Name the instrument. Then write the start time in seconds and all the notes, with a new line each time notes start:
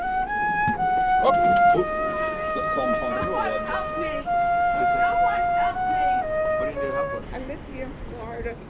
flute
0.00 F#5
0.25 G#5
0.76 F#5
1.28 F5
1.75 D#5
4.24 F5
5.73 F#5
6.21 D#5
6.73 C#5